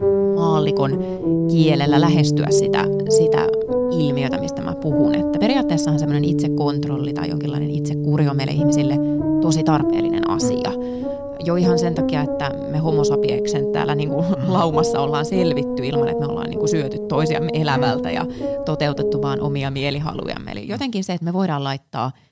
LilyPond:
\new Staff \with { instrumentName = "tuba" } { \time 4/4 \tempo 4 = 98 g4. fis8 e4 d4 | g4 a4 b4 cis'4 | d'2 d2~ | d2 d'4 dis'4 |
e'4 b4 cis'4 ais8 c'8 | cis'4 gis2 cis'4 | ais4 b4 ais4 gis4 | ais4 b4 cis'4 gis4 | }